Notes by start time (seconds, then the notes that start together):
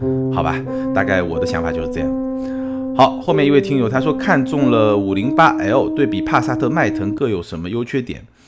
0.00 C3
0.66 C4
1.33 B3
1.96 C4
3.27 G3
3.93 C4
4.57 D4
5.21 D#4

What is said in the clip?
好吧？大概我的想法就是这样。好，后面一位听友他说看中了五零八 L，对比帕萨特、迈腾各有什么优缺点？